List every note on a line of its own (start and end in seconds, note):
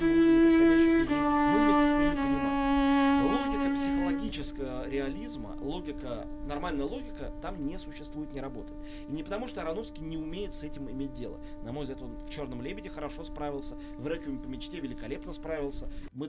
0.00 1.07 E4
1.08 2.15 D4
2.15 4.28 C#4
4.28 16.07 D4